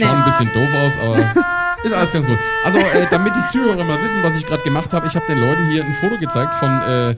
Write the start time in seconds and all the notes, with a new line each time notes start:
0.01 E4
0.43 A4
1.12 G4
1.35 F4
1.76 A#4
2.21 A4
2.90 G4
3.11 F4
3.53 A#4
3.78 A4
4.42 B4
4.90 E4
5.13 A4
5.78 G#4
6.23 E4